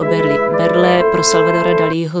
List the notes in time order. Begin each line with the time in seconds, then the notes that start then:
0.00 G#3 E4 B4 E5
0.53 D5
0.98 A3 A4 C5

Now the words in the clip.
o berly. Berle pro Salvadora Dalího